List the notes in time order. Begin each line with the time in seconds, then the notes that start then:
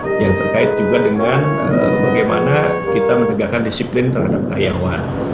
0.00 G3 D#4 A#4 D#5
0.58 G#3 G#4 B4
1.15 A#3 C#4 F#4 C#5
1.43 E4
1.70 B3 D#4 D#5
2.26 F3 G#4 C#5
2.82 G3 A#3 A#4